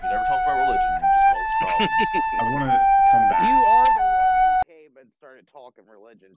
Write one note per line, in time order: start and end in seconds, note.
0.00 0.99 F#5
1.01 1.33 G5
1.33 2.65 A5
2.66 3.31 G5
3.32 3.97 A5
3.97 4.62 F#5